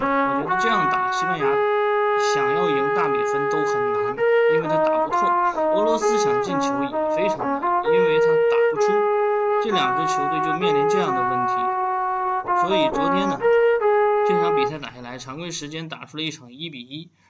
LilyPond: \new Staff \with { instrumentName = "trombone" } { \time 4/4 \tempo 4 = 130 cis'4 fis'2 gis'4~ | gis'1~ | gis'4 ais'4 dis'4 f'4 | dis'4 gis'4 cis'4 dis'4 |
cis'8 f'8 ais'2 gis'4~ | gis'4 fis'2 gis'4 | fis'2. f'8 dis'8 | cis'4 ais'4 gis'2 | }